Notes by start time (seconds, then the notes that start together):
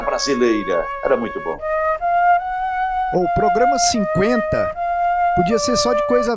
0.00 C#5
1.58 D#5
2.00 F5
2.38 F#5
3.19 F5
3.93 D#5
4.74 F5
5.49 D5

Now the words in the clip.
brasileira. Era muito bom. O programa 50 podia ser só de coisa